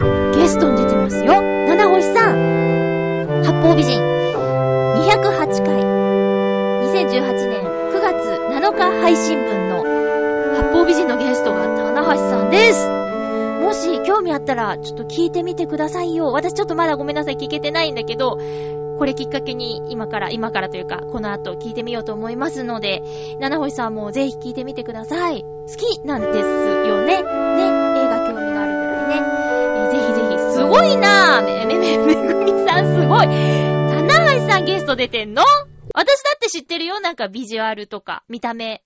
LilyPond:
<<
  \new Staff \with { instrumentName = "clarinet" } { \time 4/4 \tempo 4 = 55 g'8 a'8 b'4 c''4 d''4 | e''4 d''2 e''4 | c''4 fis''2 e''4~ | e''4 fis''2.~ |
fis''1~ | fis''1 | d''4 e''4 fis''2 | e''2 d''2 | }
  \new Staff \with { instrumentName = "horn" } { \time 4/4 d'4 g'2 a'8 b'8 | c''4 b'2. | a'2 b'2 | a'1~ |
a'1~ | a'1~ | a'2. b'4~ | b'4 a'8 g'8 fis'2 | }
  \new Staff \with { instrumentName = "horn" } { \time 4/4 b8 c'8 d'4 e'4 f'4 | g'2. e'4~ | e'4 d'2. | cis'4 d'2.~ |
d'1~ | d'1 | fis'4 e'4 d'2~ | d'4 cis'4 a2 | }
  \new Staff \with { instrumentName = "double bass" } { \time 4/4 g2 e4 d4 | c4 g2 gis4 | a4 d'8 cis'8 b8 a8 g4 | a4 d2.~ |
d1~ | d1 | d'4 cis'4 d'8 cis'8 b8 a8 | g4 a4 d2 | }
>>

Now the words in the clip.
ゲストに出てますよ七星さん八方美人。208回。2018年9月7日配信分の 八方美人のゲストが棚橋さんです。もし興味あったら、ちょっと聞いてみてくださいよ。私ちょっとまだごめんなさい、聞けてないんだけど、これきっかけに今から、今からというか、この後聞いてみようと思いますので、七星さんもぜひ聞いてみてください。好きなんですよね？ね。映画興味があるぐらいね。えーぜひぜひ、すごいなぁめ、め、め、 めぐみさんすごい棚橋さんゲスト出てんの？私だって知ってるよなんかビジュアルとか、見た目。